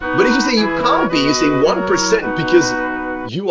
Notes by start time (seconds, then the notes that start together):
0.00 B3 D#4 F#4 B4
0.56 E3 E4 G#4
0.81 A#4 C#5
1.08 B2 F#4 B4 D#5
1.63 F#3 A#4 C#5
1.93 E4
2.20 B2 D#4 F#4 B4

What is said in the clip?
but if you say you can't be, you say 1% because you